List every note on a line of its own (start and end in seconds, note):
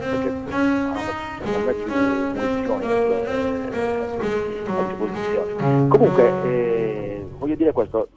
0.00 0.47 C4
0.51 0.95 C#4
0.95 1.41 D#4
1.44 1.89 G#3
1.89 2.35 C#4
2.35 2.82 C4
2.82 3.25 A#3
3.25 3.72 C4
3.73 4.19 A#3
4.22 4.67 G#3
4.67 5.13 F#3
5.14 5.60 G#3
5.60 6.04 C#3
6.04 6.97 F#3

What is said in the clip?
perché hanno secondo me più munizioni nel- a disposizione. Comunque, eh, voglio dire questo,